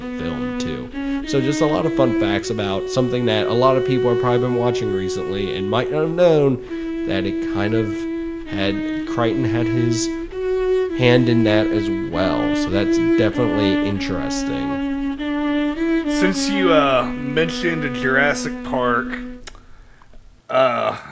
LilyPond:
\new Staff \with { instrumentName = "viola" } { \time 4/4 \tempo 4 = 99 b4. cis'8 dis'4 e'4 | fis'1~ | fis'2. e'4~ | e'2 dis'4 e'4~ |
e'4 fis'4 e'2 | d'4 e'4 d'4 cis'4~ | cis'4 d'4 e'8 d'8 cis'4 | b1 | }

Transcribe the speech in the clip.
film too. So just a lot of fun facts about something that a lot of people have probably been watching recently and might not have known that it kind of had Crichton had his hand in that as well. So that's definitely interesting. Since you uh, mentioned Jurassic Park, uh,